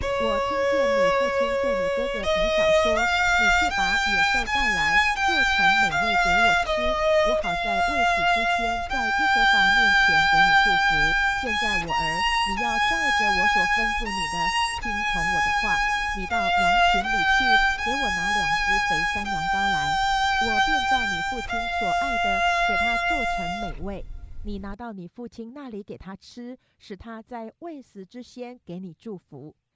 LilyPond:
\new Staff \with { instrumentName = "violin" } { \time 4/4 \tempo 4 = 81 cis''2. dis''4 | f''4 g''4 gis''4 g''4 | f''4 dis''4 f''2 | g''2.~ g''8 gis''8 |
ais''4 gis''2 ais''4 | gis''2 f''4 g''4 | gis''2 g''2~ | g''4 f''2. | }